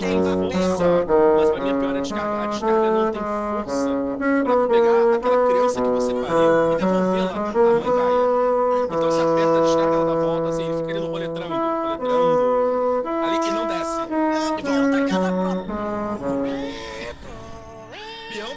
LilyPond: \new Staff \with { instrumentName = "bassoon" } { \time 4/4 \tempo 4 = 115 fis,4 fis8 f8 dis4 cis4 | gis4 a4 gis4 cis4 | cis'8 b8 ais4 b4 b,4 | e4 fis4 gis8 ais8 b4~ |
b4 e2.~ | e2 e'4 b4~ | b4 e'2 dis'4 | cis'4 fis4 gis4 cis4 | }